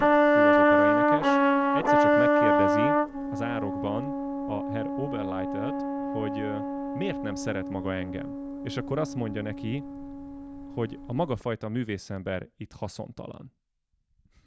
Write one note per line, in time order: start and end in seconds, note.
0.00 1.21 D4
1.21 1.83 C#4
1.86 3.07 D4
3.07 11.42 C#4